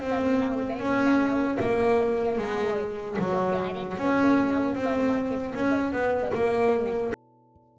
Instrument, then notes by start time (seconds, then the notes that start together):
double bass
0.00 C4
0.79 C#4
1.59 A#3
2.38 G#3
3.18 F#3
3.97 C#4
4.74 C4
5.54 C#4
5.92 B3
6.34 A#3